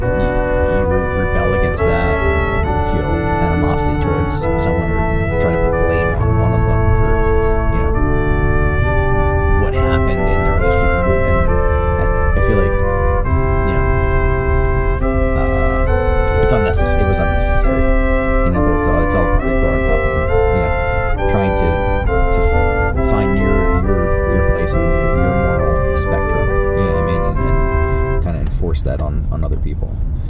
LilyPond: <<
  \new Staff \with { instrumentName = "trumpet" } { \time 4/4 \tempo 4 = 68 fis'4 d''4 e''4 fis''4~ | fis''4 e''4. d''8 cis''4~ | cis''4 d''2 e''4 | f''8 e''8 d''2 c''4~ |
c''4 e''4 fis''4 g''4 | e''4 d''4 e''4 f''4 | g''4 f''4 e''4 d''4 | e''8 f''8 d''2 c''4 | }
  \new Staff \with { instrumentName = "horn" } { \time 4/4 d'4 fis'4 a'2~ | a'2 gis'4 e'4~ | e'4 fis'4 g'2 | c''2 b'4 g'4~ |
g'4 c''2 d''4 | c''4 a'8 b'8 c''2 | b'4 a'4 g'8 a'8 b'4 | c''4. b'16 a'16 b'4 g'4 | }
  \new Staff \with { instrumentName = "trombone" } { \time 4/4 b2 cis'4 d'4~ | d'8 cis'8 b8 a8 b4 a4~ | a2 d'4 c'8 d'8 | c'4 a'4 g'8 f'8 e'4~ |
e'4 g'4 a'4 g'4~ | g'4 f'4 g'4 a'4 | d'4 c'8 d'8 e'8 f'8 g'4~ | g'4. d'8 g'8 f'8 e'4 | }
  \new Staff \with { instrumentName = "tuba" } { \time 4/4 b,4 b4 a8 g8 fis8 e8 | d4 e2 a,4 | a4 d4 b,4 c'8 b8 | a8 g8 f4 g4 c4~ |
c4 c'4 b8 a8 b4 | c'4 d'4 c'8 ais8 a4 | g4 a8 b8 c'4 g8 f8 | e8 c8 g2 c4 | }
>>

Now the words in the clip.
you, you re- rebel against that and, and feel animosity towards someone or try to put blame on one of them for you know what happened in their relationship and, and I, th- I feel like you know uh, it's unnecessary it was unnecessary you know but it's all it's all part of growing up and you know trying to to find your your your place in your, your moral spectrum. You know what I mean, and, and kind of enforce that on on other people.